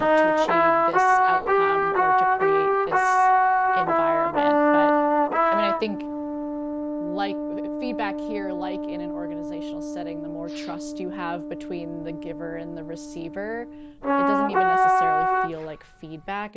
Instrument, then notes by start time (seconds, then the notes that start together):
trombone
0.00 D#4
0.49 E4
0.93 F#4
1.47 G4
1.95 F#4
2.40 G4
2.92 F#4
3.87 E4
4.34 D4
5.32 E4
5.80 D4
14.03 C#4
14.54 F#4